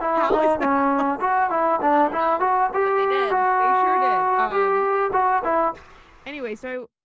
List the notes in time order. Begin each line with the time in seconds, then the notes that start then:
0.00 E4
0.32 D#4
0.59 C#4
1.20 F#4
1.50 E4
1.81 D4
2.12 E4
2.40 F#4
2.73 G4
3.30 F#4
4.51 G4
5.12 F#4
5.44 E4